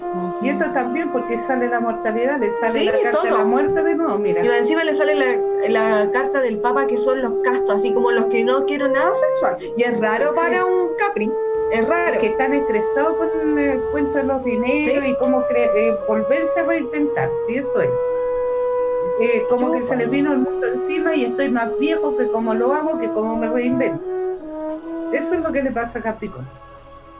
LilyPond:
\new Staff \with { instrumentName = "horn" } { \time 4/4 \tempo 4 = 75 f'2. ais'8 gis'8 | g'4 gis'4 g'2 | gis'4 g'2 c''4 | ais'2 a'2~ |
a'2 b'8 cis''8 d''4 | cis''4 ais'4 b'2~ | b'4 fis'2 gis'4 | fis'8 e'8 dis'8 e'8 fis'8 dis'8 e'4 | }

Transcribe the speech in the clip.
Y esto también porque sale la mortalidad, le sale Sí, la carta de todo. la muerte de nuevo, mira. Y encima le sale la, la carta del Papa que son los castos, así como los que no quieren nada sexual. Y es raro Sí. para un Capri, es raro. que están estresados con el cuento de los dineros Sí. y cómo cre- eh, volverse a reinventar, y eso es. Eh, como que se les vino el mundo encima y estoy más viejo que como lo hago que como me reinvento. Eso es lo que le pasa a Capricornio.